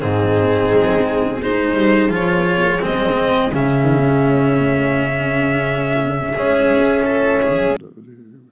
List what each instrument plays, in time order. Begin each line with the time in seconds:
0.00 double bass G#2, cello C4, horn D#4, violin G#4
0.72 double bass G#3
1.41 cello D#4, horn G#4, violin C5
1.74 double bass G3
2.09 double bass F3, cello F4, violin C#5
2.80 double bass G#3, cello C4, violin D#5
3.52 double bass C#3, cello C#4, violin E5
6.33 double bass C#4, cello G#4, horn C#5
7.04 cello A4
7.41 cello G#4